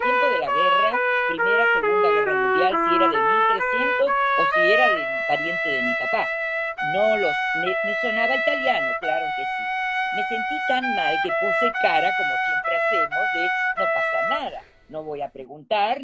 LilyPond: \new Staff \with { instrumentName = "trumpet" } { \time 4/4 \tempo 4 = 133 b'4 cis''4 b'4 ais'4 | gis'4 fis'4 e'4 a'4 | b'4 cis''4 dis''4 e''4~ | e''2. fis''4~ |
fis''4 e''2. | fis''1 | g''4 e''4 fis''2 | e''4 fis''4. e''4. | }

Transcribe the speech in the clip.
tiempo de la guerra, Primera, Segunda Guerra Mundial, si era del 1300 o si era del pariente de mi papá. No los, me, me sonaba italiano, claro que sí. Me sentí tan mal que puse cara, como siempre hacemos, de no pasa nada, no voy a preguntar